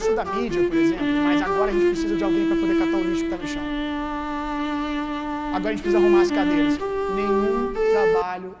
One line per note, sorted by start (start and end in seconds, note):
0.00 0.24 A4
0.24 0.49 G4
0.50 0.71 F4
0.71 0.96 E4
0.98 1.45 D4
1.45 1.69 G4
1.71 1.94 F4
1.94 3.39 E4
3.40 5.82 D4
5.84 6.29 F4
6.29 6.77 D4
6.79 7.75 G4
7.75 8.22 A4